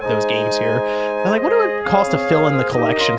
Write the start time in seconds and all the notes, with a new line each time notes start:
0.00 G#3 D#4 C5 G#5
1.36 G#4 D#5
1.84 C#4 C#5 F5
2.06 C4
2.29 A#3
2.52 C5
2.72 D#4 G4 A#4 D#5
2.97 C#4 F4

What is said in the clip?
those games here. They're like, what do it would cost to fill in the collection